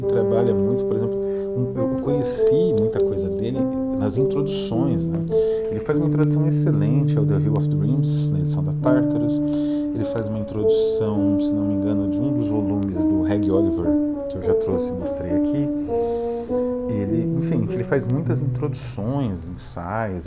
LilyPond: \new Staff \with { instrumentName = "tuba" } { \time 4/4 \tempo 4 = 102 g2. c'8 b8 | a4 g4 c'4 g4 | e4 a4 d2~ | d2. d'4~ |
d'4 cis'4 a4 d'4~ | d'2 dis'4 e'8 d'8 | cis'8 a8 b8 cis'8 d'4 ais4 | b4 e4 fis4 b,4 | }